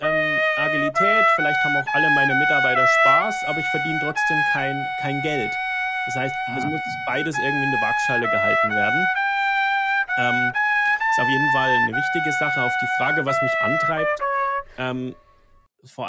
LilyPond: \new Staff \with { instrumentName = "trumpet" } { \time 4/4 \tempo 4 = 131 dis''2 e''4 fis''4 | gis''4 fis''4 e''4 fis''4~ | fis''4 gis''4 fis''2~ | fis''1 |
gis''2 e''4 fis''4 | g''2 fis''4 gis''4 | a''2 fis''2~ | fis''4 e''4. d''8 cis''4 | }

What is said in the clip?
ähm, Agilität, vielleicht haben auch alle meine Mitarbeiter Spaß, aber ich verdiene trotzdem kein, kein Geld. Das heißt, ah. es muss beides irgendwie in der Waagschale gehalten werden. Ähm, ist auf jeden Fall eine wichtige Sache. Auf die Frage, was mich antreibt, ähm, vor